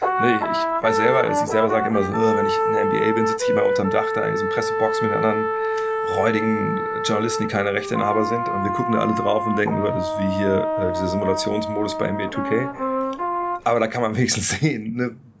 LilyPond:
\new Staff \with { instrumentName = "trombone" } { \time 4/4 \tempo 4 = 141 fis'4 e'4 a'4 d'8 e'8 | fis'8 g'8 a'2. | b'4 a'2.~ | a'1~ |
a'4.~ a'16 g'4 f'4~ f'16~ | f'2~ f'8. dis'4~ dis'16~ | dis'1~ | dis'4 cis'4 c'4 f'4 | }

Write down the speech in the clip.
Nee, ich weiß selber, ich selber sage immer so, wenn ich in der NBA bin, sitze ich immer unterm Dach da in diesem Pressebox mit den anderen räudigen Journalisten, die keine Rechteinhaber sind und wir gucken da alle drauf und denken, das ist wie hier äh, dieser Simulationsmodus bei NBA 2K. Aber da kann man wenigstens sehen, ne,